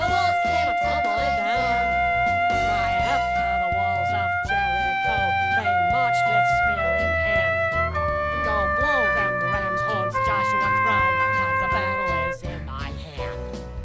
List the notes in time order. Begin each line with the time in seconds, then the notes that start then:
0.00 F5
4.48 G5
5.63 F5
6.76 E5
7.93 D5
10.13 C5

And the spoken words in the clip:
the walls came tumbling down Right up to the walls of Jericho. They marched with spear in hand. Go blow them ram's horns, Joshua cried, cause the battle is in my hand.